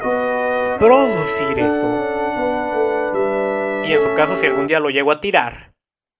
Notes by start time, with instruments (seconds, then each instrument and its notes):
0.00 tuba B3, trombone F#4, horn B4, trumpet D#5
0.75 tuba C#4, trombone E4, horn A4, trumpet E5
1.56 trombone D4, tuba D4, trumpet F#5
1.96 tuba C#4
2.36 tuba B3, horn B4
2.72 tuba A3
3.12 tuba G3, trumpet E5
3.89 tuba A3, trombone C#4, horn A4
4.31 horn G4